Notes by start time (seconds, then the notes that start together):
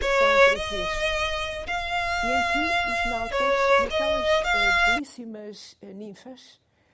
0.02 C#5
0.55 D#5
1.66 F5
3.31 C#5
3.90 D#5
4.44 F5